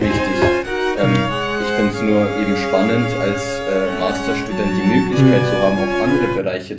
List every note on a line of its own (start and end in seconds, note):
0.00 0.32 C4
0.00 0.32 D#4
0.00 0.64 C5
0.00 0.63 G#5
0.33 0.64 C#4
0.33 0.65 F4
0.63 1.29 D#4
0.63 0.97 F#4
0.63 0.96 A#4
0.63 0.95 F#5
0.96 1.29 A#4
0.96 1.59 C#5
0.96 1.30 F5
1.29 1.93 G#3
1.29 3.83 G#4
1.29 1.93 F#5
1.59 1.91 C5
1.93 3.82 C#4
1.93 5.11 C#5
1.93 3.84 F5
3.82 4.14 A3
3.82 4.47 C#4
3.82 4.49 F#5
4.17 4.49 G#3
4.49 5.13 F#3
4.49 5.75 F#4
4.49 5.12 A5
5.11 5.75 B3
5.11 5.74 D5
5.11 6.39 G#5
5.75 6.39 C#4
5.75 6.39 F4
5.75 6.07 C#5
6.07 6.39 B4